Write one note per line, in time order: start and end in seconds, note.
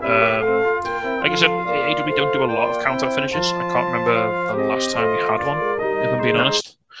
0.00 0.18 C4
0.00 0.20 E4
0.00 0.41 G4
0.00 0.40 E5
0.18 0.38 A#3
0.18 0.41 G4
0.38 0.79 A3
0.38 0.83 A4
0.38 0.81 F5
0.45 0.63 C4
0.63 1.03 F4
0.84 1.03 A#3
0.84 1.26 A#4
0.84 1.25 G5
1.03 1.24 C4
1.03 1.20 E4
1.20 1.66 F3
1.20 2.85 F4
1.20 2.48 F5
1.27 1.64 A4
1.64 2.07 A#3
1.64 2.05 D5
2.05 2.50 A3
2.05 2.46 C5
2.48 2.90 A#3
2.48 2.88 D5
2.48 3.30 G5
2.88 3.31 C4
2.88 3.29 E4
2.88 5.36 C5
3.31 4.54 F3
3.31 4.52 F4
3.31 4.13 A5
4.13 4.55 F5
4.52 4.96 C4
4.52 4.93 G4
4.52 5.37 D#5
4.95 5.37 A3
4.95 5.77 F4
5.37 5.58 A#3
5.37 6.21 A#4
5.37 5.78 D5
5.58 5.79 G#3
5.78 6.18 G3
5.78 6.61 D#4
5.78 6.19 D#5
6.18 6.60 G#3
6.18 6.61 G#4
6.18 6.60 C5